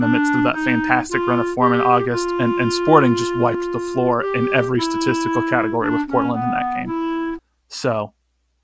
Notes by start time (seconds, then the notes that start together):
0.00 D4
0.51 D#4
1.09 F4
1.57 G4
2.09 F4
4.19 G4
4.76 E4
5.79 D4
6.06 C#4
6.32 B3
6.84 E4